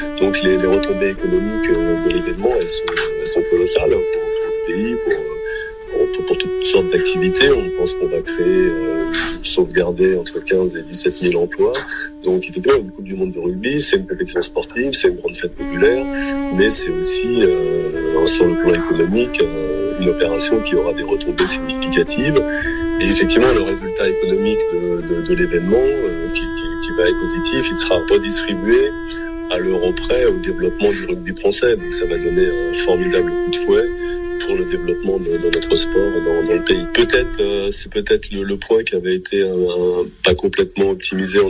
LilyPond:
\new Staff \with { instrumentName = "viola" } { \time 4/4 \tempo 4 = 51 d'4 e'4 a'2~ | a'4 fis'2 e'4 | d'1~ | d'4~ d'16 cis'4 fis'4 e'8.~ |
e'16 d'2 c'8 d'8 e'8.~ | e'16 a'4 e'2~ e'8.~ | e'2. f'4~ | f'2 e'2 | }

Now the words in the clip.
Donc les, les retombées économiques de l'événement, elles sont, elles sont colossales pour, pour, le pays, pour, pour, toutes sortes d'activités. On pense qu'on va créer, euh, sauvegarder entre 15 et 17 000 emplois. Donc effectivement, une Coupe du Monde de rugby, c'est une compétition sportive, c'est une grande fête populaire, mais c'est aussi euh, sur le plan économique une opération qui aura des retombées significatives. Et effectivement, le résultat économique de, de, de l'événement, euh, qui, qui, qui, va être positif, il sera redistribué à l'euro près au développement du rugby français. Donc ça va donner un formidable coup de fouet pour le développement de, de notre sport dans, dans, le pays. Peut-être, euh, c'est peut-être le, le, point qui avait été un, pas complètement optimisé en